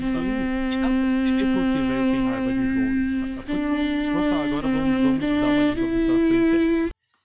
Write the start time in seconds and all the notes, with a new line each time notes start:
0.00 C4
3.47 D4
4.61 C4
5.20 D4
5.75 E4